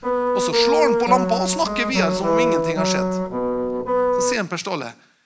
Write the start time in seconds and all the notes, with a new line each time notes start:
0.02 B3
0.51 A#3
1.05 F#3
1.64 G#3
1.93 F#3
2.20 E3
2.74 F#3
3.29 B2
3.85 B3